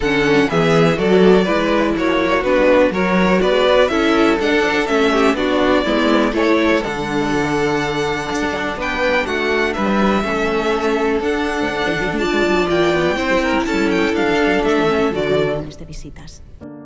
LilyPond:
<<
  \new Staff \with { instrumentName = "violin" } { \time 4/4 \tempo 4 = 123 fis''4 e''4 d''2 | cis''4 b'4 cis''4 d''4 | e''4 fis''4 e''4 d''4~ | d''4 cis''4 fis''2~ |
fis''2 g''4 fis''4 | e''2. fis''4~ | fis''4 a''4 g''2 | a''8 g''8 f''4 e''4 d''4 | }
  \new Staff \with { instrumentName = "violin" } { \time 4/4 a'4 gis'4 a'4 b'4 | fis'2 ais'4 b'4 | a'2~ a'8 g'8 fis'4 | e'4 a'2.~ |
a'2 b'4 fis'4 | b'4 a'2.~ | a'4 d''2 c''8 ais'8 | a'1 | }
  \new Staff \with { instrumentName = "viola" } { \time 4/4 cis'4 b4 fis'4 e'4~ | e'4 d'4 fis'2 | e'4 d'4 cis'4 d'4 | b4 e'4 d'2~ |
d'1~ | d'4 cis'2 d'4~ | d'4 f'2 e'4~ | e'4. d'4 cis'8 fis'4 | }
  \new Staff \with { instrumentName = "cello" } { \time 4/4 d4 e4 fis4 gis4 | ais4 b4 fis4 b4 | cis'4 d'4 a4 b4 | gis4 a4 d2~ |
d4 d'4 b4 a4 | g4 a2 d'4~ | d'2 ais8 b8 c'4 | cis'4 d'4 a4 d4 | }
>>